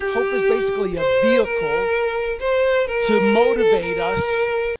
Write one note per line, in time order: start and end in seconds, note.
0.00 0.92 G4
0.97 1.43 C5
1.43 2.39 A#4
2.40 2.87 C5
2.87 3.56 A#4
3.56 3.80 A4
3.81 4.76 A#4